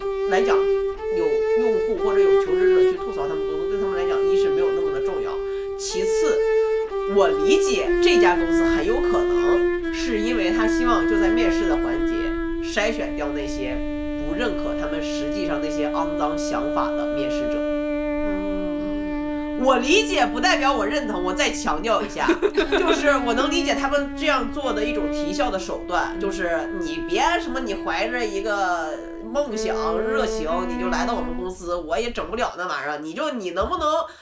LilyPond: \new Staff \with { instrumentName = "viola" } { \time 4/4 \tempo 4 = 61 g'4 a'4 g'8 fis'8 g'4~ | g'2 a'4 g'4 | f'8 e'8 f'4 e'2~ | e'4 d'2.~ |
d'1~ | d'2. cis'4~ | cis'4 d'4 e'2~ | e'2 a4 b4 | }